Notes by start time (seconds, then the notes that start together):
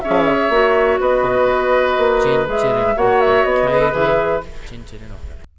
0.00 C#4 G#4 C#5 E5
0.49 A#3 F#4
1.00 B3 B4 D#5
1.97 A#3
2.46 G#3 G#4 E5
2.96 A#3 F#4 C#5 F#5
3.20 E5
3.44 B3 D#5
3.68 G#4 B4
3.79 A4
3.91 E3 G#4 E5